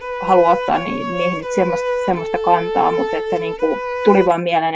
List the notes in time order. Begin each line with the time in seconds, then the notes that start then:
0.00 B4
0.74 C#5
1.42 B4
2.16 A4
3.58 B4